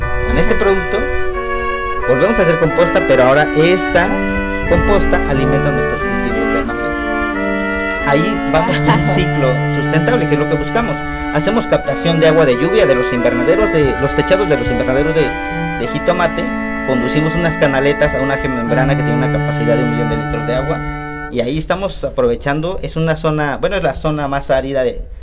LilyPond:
<<
  \new Staff \with { instrumentName = "trumpet" } { \time 4/4 \tempo 4 = 90 d''2 cis''4 d''4 | e''4 fis''4 e''2 | d''4. e''8 d''4 e''4~ | e''8 f''2~ f''16 fis''4~ fis''16~ |
fis''2~ fis''8. d''4 e''16~ | e''8. fis''2 g''4 e''16~ | e''1 | fis''1 | }
  \new Staff \with { instrumentName = "trumpet" } { \time 4/4 b'2 cis''4 b'4 | a'8 g'8 fis'4 b'4 a'8 g'8 | fis'4 g'4 f'4 ais'4 | a'1~ |
a'4.~ a'16 cis''4 b'4~ b'16~ | b'16 a'4. b'2 a'16~ | a'1~ | a'1 | }
  \new Staff \with { instrumentName = "viola" } { \time 4/4 fis'1 | e'4 d'2 cis'4 | a4 b8 cis'8 d'2 | cis'4 d'2.~ |
d'4.~ d'16 cis'4 fis'4 e'16~ | e'8. d'2. cis'16~ | cis'1 | d'1 | }
  \new Staff \with { instrumentName = "double bass" } { \time 4/4 b,4 b4 ais4 b4 | cis'4 d'4 g4 a4 | d4 g8 a8 ais8 a8 g4 | a4 d2.~ |
d8. d'4 ais4 b4 cis'16~ | cis'8. d'4 b4 e'8 e8 a16~ | a1 | d1 | }
>>